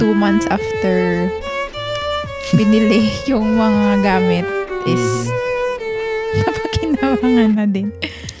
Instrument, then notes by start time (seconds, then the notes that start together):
violin
0.00 E4
0.56 A4
1.41 C#5
1.73 D5
2.26 C#5
3.41 B4
4.11 A4
4.39 G4
4.69 F#4
5.25 B4
5.78 A4
6.95 G#4
7.22 A4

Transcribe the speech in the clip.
Two months after binili yung mga gamit is Mhm. napakinabangan na din.